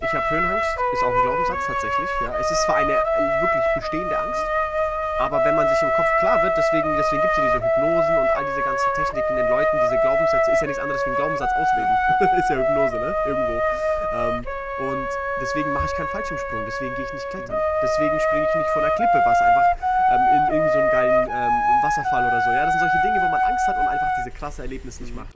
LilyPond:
\new Staff \with { instrumentName = "flute" } { \time 4/4 \tempo 4 = 79 e''4 b'4 cis''4 dis''4 | e''4 dis''2 e''4~ | e''4 dis''4 e''4 cis''4 | dis''4 e''4 cis''4 fis''4~ |
fis''8 e''8 dis''2 cis''4~ | cis''2. dis''4~ | dis''4 f''4 fis''4 dis''4 | gis''4 fis''2. | }